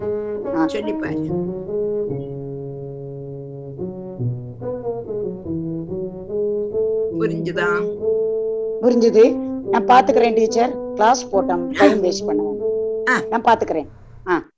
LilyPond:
\new Staff \with { instrumentName = "tuba" } { \time 4/4 \tempo 4 = 143 gis4 cis'4 dis'8 dis8 f8 fis8 | gis4 cis2.~ | cis4 fis4 b,4 b8 ais8 | gis8 fis8 e4 fis4 gis4 |
a4 e4 gis4 a4~ | a4 b4 c'4 g4 | a4 b2 c'4 | g4 gis4 a2 | }